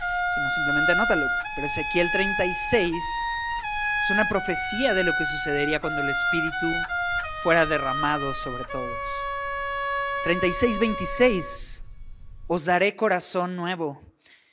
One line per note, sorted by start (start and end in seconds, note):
0.00 1.44 F5
1.44 2.88 G#5
2.92 3.63 A#5
3.63 4.34 G#5
4.34 5.79 F#5
5.82 6.51 F5
6.51 6.87 F#5
6.88 7.23 F5
7.23 8.67 D#5
8.68 11.57 C#5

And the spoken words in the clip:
Si no, simplemente anótalo. Pero Ezequiel 36 es una profecía de lo que sucedería cuando el Espíritu fuera derramado sobre todos. 36, 26. Os daré corazón nuevo